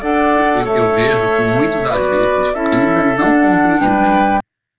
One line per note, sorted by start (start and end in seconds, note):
0.00 0.64 D4
0.00 1.90 A4
0.00 0.63 D5
0.00 0.65 F#5
0.64 1.90 A3
0.64 1.89 C#5
0.64 1.91 E5
1.89 2.54 B3
1.89 2.54 F#4
1.89 2.52 B4
1.89 2.54 D5
2.54 3.16 C#4
2.54 3.15 E4
2.54 3.80 A4
2.54 3.17 E5
3.15 4.40 D4
3.15 3.79 D4
3.15 3.79 F#5
3.79 4.40 G3
3.79 4.40 B4
3.79 4.40 G5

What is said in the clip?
eu, eu vejo que muitos agentes ainda não compreenderam